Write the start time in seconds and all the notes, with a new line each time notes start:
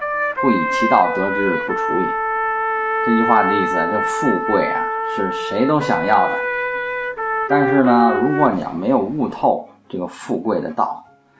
0.00 D5
0.36 C5
1.03 B4
1.68 A4
5.80 B4
7.17 A4
7.49 G4
7.84 F#4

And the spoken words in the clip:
不以其道得之，不处也。”这句话的意思，这富贵啊，是谁都想要的。但是呢，如果你要没有悟透这个富贵的道，